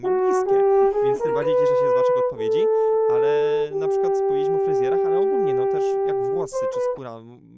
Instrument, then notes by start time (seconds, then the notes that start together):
horn
0.03 F#4
0.45 G4
0.92 G#4
1.19 A#4
1.42 B4
2.36 A4
3.70 G4
6.52 C5
6.73 B4